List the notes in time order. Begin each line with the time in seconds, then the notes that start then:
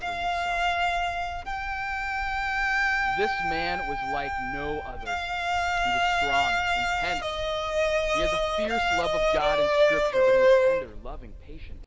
0.00 F5
1.44 G5
5.05 F5
7.21 D#5
8.69 F5
9.03 D#5
9.40 D5
10.12 C5